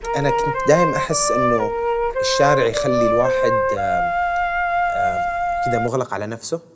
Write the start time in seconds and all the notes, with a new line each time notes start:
0.02 A#4
0.54 C5
1.08 D5
1.59 A#4
2.14 C5
2.72 D5
3.23 C5
3.76 F5